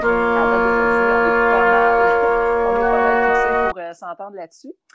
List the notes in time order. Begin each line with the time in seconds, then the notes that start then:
0.00 A#3 F4
0.07 C#5
2.81 F#4
3.26 D#5